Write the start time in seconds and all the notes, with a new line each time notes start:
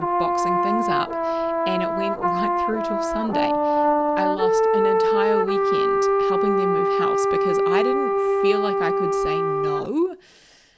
0.00 F4
1.09 E4
2.21 F4
2.73 E4
3.31 D4
4.38 A4
5.47 G4